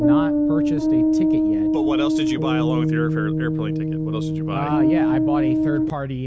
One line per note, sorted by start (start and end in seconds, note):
0.00 0.77 D4
0.77 2.35 D#4
2.35 4.68 D#3
4.68 5.86 D#4